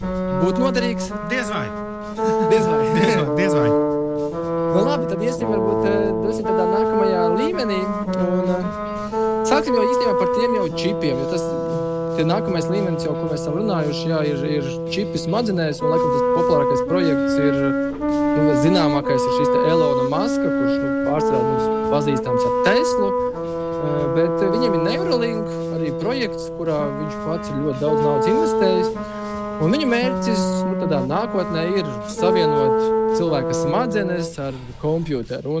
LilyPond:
\new Staff \with { instrumentName = "bassoon" } { \time 4/4 \tempo 4 = 56 fis4 gis4 a4 d4 | e4 a,4 a4 gis8 fis8 | gis8 a8 b4 e2~ | e2~ e8. b4 cis'16~ |
cis'8. d'4 b4 cis'4 a16~ | a8. b4 e2~ e16~ | e4 gis4 a4 gis4 | fis4 gis4 a4 e4 | }